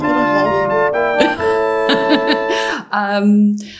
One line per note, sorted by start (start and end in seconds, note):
0.00 0.46 D4
0.00 0.93 F4
0.00 1.39 D5
0.00 0.45 A5
0.45 0.70 G3
0.45 0.68 A#5
0.69 0.92 A3
0.69 0.92 A5
0.92 1.38 A#3
0.92 1.14 E4
0.92 1.38 G5
1.14 1.36 D4
1.36 2.73 A3
1.36 2.73 E4
1.36 2.73 C#5
1.36 2.73 A5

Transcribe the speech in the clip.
oder rauchen? ähm,